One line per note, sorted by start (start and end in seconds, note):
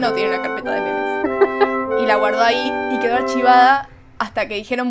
0.00 0.61 A3
0.00 0.64 C4
0.00 0.63 A4
0.00 0.62 F#5
0.61 1.23 B3
0.61 1.86 G4
0.61 1.25 G5
0.67 1.27 D4
1.24 1.86 C4
1.24 2.48 C4
1.24 1.86 E5
1.86 2.47 A3
1.86 2.47 C5
1.86 2.49 F#5
2.47 3.09 B3
2.47 3.10 D4
2.47 3.74 G4
2.47 3.11 G5
3.10 3.72 C4
3.10 3.74 C4
3.10 3.75 E5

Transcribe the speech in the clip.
no tiene una carpeta de memes? y la guardó ahí y quedó archivada hasta que dijeron,